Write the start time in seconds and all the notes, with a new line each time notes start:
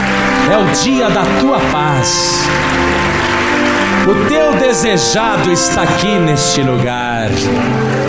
0.00 B3 D4 D5 G5
0.86 C4 G4 C5 E5
1.73 F3 F4 A5
2.62 F4
3.02 E4
3.46 D4 D5
3.89 C4
4.31 A#3 G5
5.16 C4 E4 C5
5.58 F5
6.02 F3 A4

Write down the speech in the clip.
é o dia da tua paz. O teu desejado está aqui neste lugar.